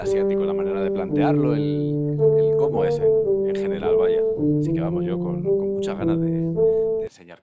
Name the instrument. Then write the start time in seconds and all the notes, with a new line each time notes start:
tuba
0.02 G3
1.09 D3
2.17 A3
2.73 A#3
2.99 A3
3.24 G3
3.82 A3
4.38 D3
4.65 E3
4.90 F3
5.43 G3
6.00 E3
6.55 A3